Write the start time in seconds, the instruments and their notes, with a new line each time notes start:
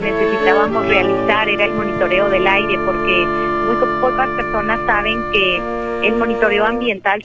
0.00 cello A3, horn E4, violin A4, oboe C#5
0.39 horn D4
0.68 cello A2, horn C#4, violin G4, oboe E5
1.02 oboe D5
1.38 cello D3, horn A3, violin F4
5.51 horn A#3, cello A#3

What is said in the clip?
necesitábamos realizar era el monitoreo del aire porque muy pocas personas saben que el monitoreo ambiental